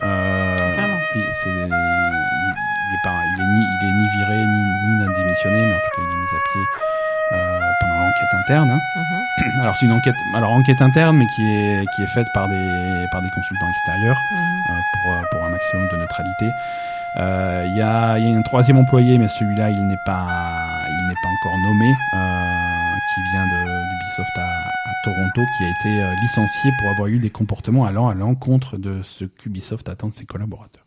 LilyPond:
\new Staff \with { instrumentName = "trumpet" } { \time 4/4 \tempo 4 = 71 dis''2 f''8 fis''8 gis''4 | fis''2 dis''4 cis''4 | dis''4 f''4 fis''2 | gis''2 fis''2 |
gis''2 dis''4 f''4~ | f''1 | fis''4 a''4 gis''2 | fis''2 gis''2 | }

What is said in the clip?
Euh, il, c'est- il- il est pas, il est ni il est ni viré ni ni n'a démissionné, mais en tout cas il est mis à pied. Euh, pendant l'enquête interne. hein. Mhm, Alors c'est une enquête, alors enquête interne, mais qui est qui est faite par des par des consultants extérieurs mhm. euh, pour, euh, pour un maximum de neutralité. Euh, Il y, a, il y a un troisième employé, mais celui-là, il n'est pas, il n'est pas encore nommé, euh, qui vient de- d'Ubisoft à, à Toronto, qui a été licencié pour avoir eu des comportements allant à l'encontre de ce qu'Ubisoft attend de ses collaborateurs.